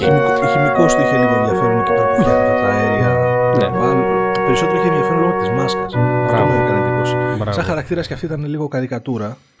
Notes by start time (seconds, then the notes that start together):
0.00 A#3 F#4 C#5 F#5
0.41 F5
0.75 B3 D#5
1.15 B4
1.47 F#3 A#4 C#5
1.86 A#3 C#5
2.24 B3 D#5
2.63 B4
2.80 A#4
2.98 B2 B4
3.69 F#3 A#4 C#5
5.91 B2 D4 F#4 B4